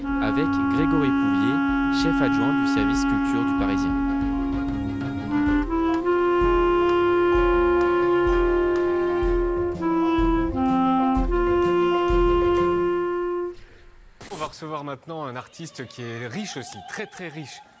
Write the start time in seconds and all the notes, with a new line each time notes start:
0.00 C#4
5.27 D4
5.66 E4
6.02 F4
9.78 E4
10.51 C4
11.28 F4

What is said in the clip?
avec Grégory Plouvier, chef adjoint du service culture du Parisien. On va recevoir maintenant un artiste qui est riche aussi, très très riche.